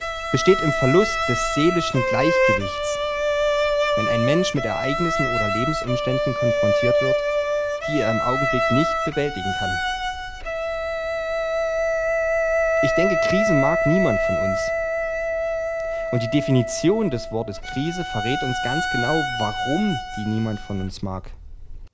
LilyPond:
\new Staff \with { instrumentName = "violin" } { \time 4/4 \tempo 4 = 92 e''2. c''4 | d''2. e''4~ | e''4 d''2. | e''2 fis''2 |
e''1~ | e''1~ | e''2. fis''4~ | fis''1 | }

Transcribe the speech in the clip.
besteht im Verlust des seelischen Gleichgewichts, wenn ein Mensch mit Ereignissen oder Lebensumständen konfrontiert wird, die er im Augenblick nicht bewältigen kann. Ich denke, Krisen mag niemand von uns. Und die Definition des Wortes Krise verrät uns ganz genau, warum die niemand von uns mag.